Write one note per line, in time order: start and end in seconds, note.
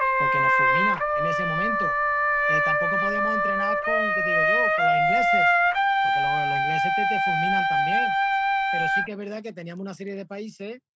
0.00 0.95 C5
0.99 3.83 D5
3.83 4.77 D#5
4.77 5.73 F5
5.74 9.07 G5